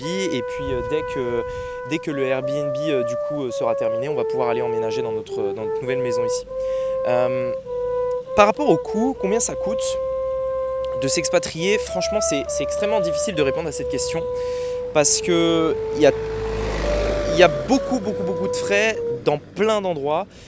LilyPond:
\new Staff \with { instrumentName = "horn" } { \time 4/4 \tempo 4 = 100 b'2.~ b'8 cis''8 | d''4.~ d''16 cis''4 a'4~ a'16~ | a'8. g'8 a'8 b'4 c''4~ c''16~ | c''8. b'4 c''8 b'8 a'8 b'8 c''16~ |
c''2.~ c''16 b'8 e''16~ | e''8. d''4. c''8 b'4~ b'16~ | b'4 a'2. | d''4. cis''8 b'4. ais'8 | }